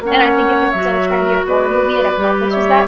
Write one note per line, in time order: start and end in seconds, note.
0.00 0.71 A#3
0.00 0.75 C#4
0.00 1.10 C#5
0.00 0.71 F#5
0.71 1.44 F#3
0.71 2.17 F#4
0.71 1.43 E5
1.10 1.45 A#4
1.45 2.16 B3
1.45 2.52 B4
1.45 2.50 D5
2.16 2.87 G3
2.16 2.87 G4
2.50 2.87 C#5
2.50 2.86 E5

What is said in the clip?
And I think if it's still trying to be a horror movie, it accomplishes that